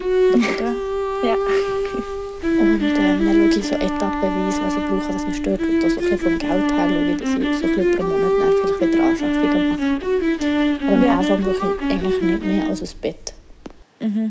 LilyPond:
\new Staff \with { instrumentName = "viola" } { \time 4/4 \tempo 4 = 150 fis'4 g'2.~ | g'2 e'4 d'4 | e'4 d'2.~ | d'2 e'4 f'8 e'8 |
d'2 c'8 d'8 e'8 f'8 | g'2 e'4 d'4~ | d'8 cis'8 fis'8 e'8 d'4 cis'4 | d'8 fis'8 g'8 cis'8 fis'8 e'8 dis'4 | }